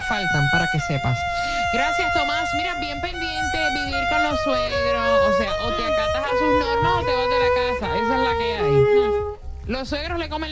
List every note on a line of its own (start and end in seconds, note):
0.00 0.78 F#5
0.78 3.12 F5
3.13 3.91 F#5
3.91 4.29 F5
4.29 4.68 D#5
4.70 5.47 C#5
5.47 6.24 D#5
6.27 6.64 B4
6.64 7.02 A#4
7.02 7.80 B4
7.82 8.56 A#4
8.56 9.34 G#4